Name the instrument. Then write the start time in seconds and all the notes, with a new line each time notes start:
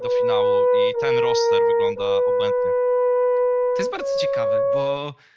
horn
0.00 B4
0.94 A#4
1.96 B4
3.97 C#5